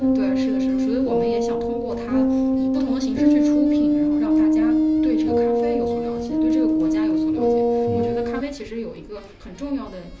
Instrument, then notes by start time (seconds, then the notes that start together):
tuba
0.00 C4
1.07 A#3
2.10 C4
3.16 D4
4.21 D#4
5.26 A#3
6.29 D#4
7.37 A#3